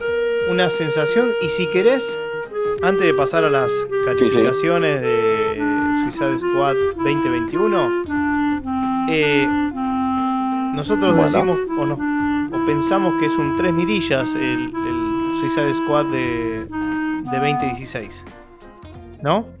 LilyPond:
\new Staff \with { instrumentName = "clarinet" } { \time 4/4 \tempo 4 = 108 ais'1~ | ais'8 gis'8 g'4 gis'4 g'4~ | g'4 a'4 d'4 e'8 f'8 | g'8 e'4 f'4 d'4 c'8~ |
c'8 d'4 c'2 d'8~ | d'8 fis'8 e'8 d'4 e'4.~ | e'4. dis'4 e'4.~ | e'2 dis'4 b4 | }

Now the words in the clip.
una sensación. Y si querés, antes de pasar a las calificaciones de Suicide Squad 2021, eh, nosotros decimos o, nos, o pensamos que es un 3 mirillas el, el Suicide Squad de, de 2016. ¿No?